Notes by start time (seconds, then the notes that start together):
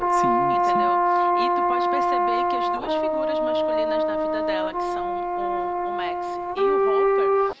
0.00 F4
2.85 D#4
4.72 F4
6.56 G4